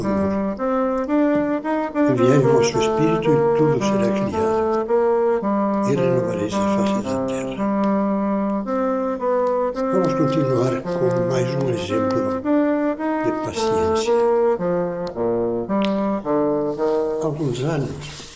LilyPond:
\new Staff \with { instrumentName = "bassoon" } { \time 4/4 \tempo 4 = 111 g4 c'4 d'4 dis'8 d'8 | c'8 ais8 a4 ais4 g4 | a4 ais4 g4 f4 | g4 c4 g2 |
c'4 b4 c'2 | f2 c'4 d'4 | dis'4 a4 ais4 f4 | ais,4 g4 d4 dis4 | }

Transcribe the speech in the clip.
amor. Enviai o vosso Espírito e tudo será criado, e renovareis a face da terra. Vamos continuar com mais um exemplo de paciência. Há alguns anos,